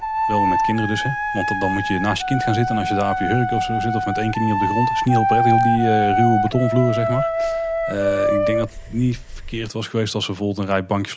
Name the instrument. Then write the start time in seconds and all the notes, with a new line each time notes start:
flute
0.00 A5
0.73 G#5
2.17 F#5
4.32 A5
5.07 G5
5.76 F#5
6.51 E5
7.95 D5